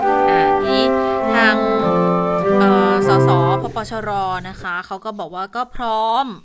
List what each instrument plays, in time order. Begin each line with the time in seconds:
0.00 double bass B3, saxophone D4, clarinet G4, flute G5
0.62 saxophone C4, double bass C4, flute E5
1.21 double bass A3, clarinet A4
1.81 double bass F3, flute D5
2.42 double bass G3, saxophone B3, clarinet G4
3.02 double bass C3, saxophone E4, flute C5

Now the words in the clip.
อ่าทีนี้ทางเอ่อสสพปชรนะคะเขาก็บอกว่าก็พร้อม